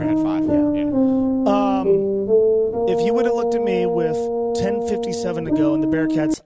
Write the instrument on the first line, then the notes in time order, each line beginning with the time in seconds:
tuba
0.00 D#4
0.48 D4
0.91 C4
1.83 G3
2.27 A3
2.72 A#3
5.48 D#4